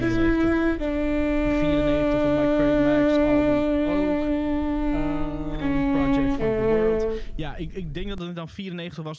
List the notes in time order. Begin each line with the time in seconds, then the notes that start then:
0.00 E4
0.78 D4
5.60 C#4
6.38 A3